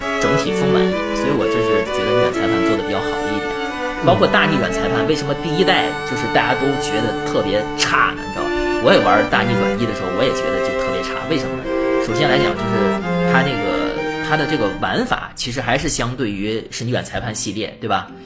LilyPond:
<<
  \new Staff \with { instrumentName = "violin" } { \time 4/4 \tempo 4 = 129 e''4 d''2 cis''4 | d''4 e''4 fis''2~ | fis''4 e''2 fis''4~ | fis''1~ |
fis''4. a''4. g''4 | f''4 e''2.~ | e''4 c''4 f''4 e''4 | f''2 g''2 | }
  \new Staff \with { instrumentName = "violin" } { \time 4/4 cis''8 b'8 a'4 b'4 a'4 | b'4 a'2. | b'2 a'2~ | a'1~ |
a'2 d''2 | b'4 c''2.~ | c''4 g'4 c''4 ais'4 | c''4 ais'2. | }
  \new Staff \with { instrumentName = "viola" } { \time 4/4 gis'4 fis'4 e'2 | fis'4 e'4 d'2~ | d'2 cis'4 d'4~ | d'1~ |
d'2 f'4 d'4 | g'1~ | g'4 e'4 f'4 g'4 | gis'4 d'4 dis'4 d'4 | }
  \new Staff \with { instrumentName = "cello" } { \time 4/4 cis'4 fis4 gis4 a4 | b4 cis'4 d'4. cis'8 | b8 a8 g4 a4 d4~ | d1~ |
d2 d'4 b4 | g4 c'2. | c4 ais4 gis4 g4 | f4 ais4 dis2 | }
>>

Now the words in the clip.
整体丰满一点，所以我这是觉得逆转裁判做的比较好的一点。包括大逆转裁判，为什么第一代就是大家都觉得特别差呢？你知道吧？我也玩大逆转一的时候，我也觉得就特别差。为什么呢？首先来讲，就是它那个它的这个玩法，其实还是相对于是逆转裁判系列，对吧？